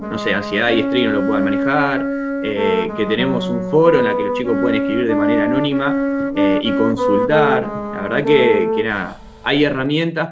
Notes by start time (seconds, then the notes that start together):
0.00 G#3
0.66 C#4
2.55 A3
2.87 G#3
3.16 F#3
3.82 B3
4.42 C#4
5.07 D4
5.70 C#4
6.34 D4
6.63 C#4
6.96 B3
7.28 A3
7.59 G#3
8.22 A3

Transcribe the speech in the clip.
no sé, ansiedad y estrés y no lo puedan manejar, eh, que tenemos un foro en la que los chicos pueden escribir de manera anónima eh, y consultar. La verdad que, que, nada, hay herramientas,